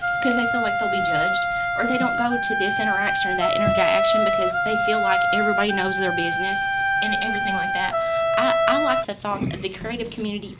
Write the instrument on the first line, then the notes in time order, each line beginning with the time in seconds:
clarinet
0.00 F5
2.28 G5
3.40 E5
4.51 F5
5.68 G5
7.90 E5